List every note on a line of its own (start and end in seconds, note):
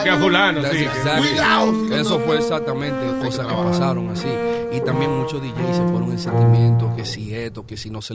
0.00 0.70 D4
0.75 1.42 D#4
1.42 2.11 A3
2.11 2.81 A#3
2.81 3.50 C4
3.50 4.20 F3
4.20 4.90 A#3
4.90 5.59 D#3
5.59 6.29 F3
6.30 7.00 A#2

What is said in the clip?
toque a fulano, sí. exactly- Cuidado, si lo Eso fue exactamente Entonces hay que cosas que, pasaron así. Y también muchos DJs se fueron en sentimiento, que si esto, que si no se